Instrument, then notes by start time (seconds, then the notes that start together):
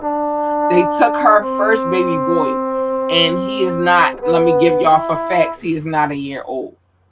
trombone
0.00 D4
1.38 C4
4.18 B3
4.88 E4